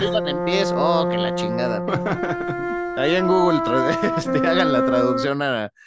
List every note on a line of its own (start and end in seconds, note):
0.00 2.11 F3
2.12 3.18 F4
3.18 4.23 E4
4.24 5.28 C4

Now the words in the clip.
digan en pies, oh, que la chingada. Ahí en Google este, hagan la traducción a,